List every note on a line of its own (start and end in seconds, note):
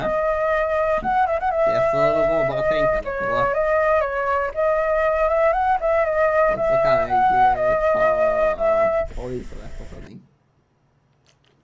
0.00 1.01 D#5
1.02 1.26 F#5
1.26 1.39 E5
1.39 1.51 F#5
1.51 2.50 E5
2.50 3.01 D#5
3.04 3.53 C#5
3.53 4.00 D#5
4.00 4.51 C#5
4.54 5.28 D#5
5.28 5.52 E5
5.52 5.78 F#5
5.80 6.05 E5
6.05 6.55 D#5
6.56 7.06 E5
7.07 7.55 F#5
7.55 8.56 D#5
8.57 9.07 E5